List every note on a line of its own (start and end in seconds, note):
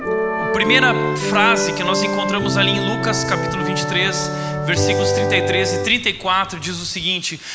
0.00 0.62 F#3
0.00 1.17 A3
0.00 0.61 A4
0.00 0.59 D5
0.60 1.20 D3
0.60 1.21 F#4
0.60 1.19 C5
1.17 2.94 G3
1.17 2.37 G3
1.17 2.37 D4
1.17 1.78 B4
1.81 2.37 C5
2.37 3.54 C3
2.37 3.54 E4
2.37 4.72 A4
2.94 3.24 F#3
3.25 3.54 E3
3.54 4.71 D3
3.54 4.72 F#3
3.54 5.91 D4
4.72 5.92 G2
4.72 5.90 B3
4.72 5.92 G4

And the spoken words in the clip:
a primeira frase que nós encontramos ali em Lucas capítulo 23, versículos 33 e 34 diz o seguinte: